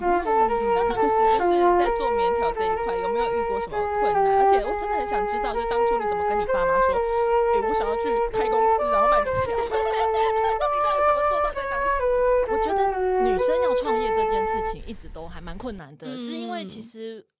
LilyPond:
\new Staff \with { instrumentName = "flute" } { \time 4/4 \tempo 4 = 130 f'8 a'8 ais'4 a'4 f'4 | ais'4. a'8 ais'2 | gis'4 g'4 gis'2 | ais'4 gis'4 c''4 ais'4~ |
ais'8 a'8 ais'4 a'4 d''4 | c''8 ais'8 a'2 d''4~ | d''4 cis''4 b'4 a'8 g'8 | fis'4 b'4 a'2 | }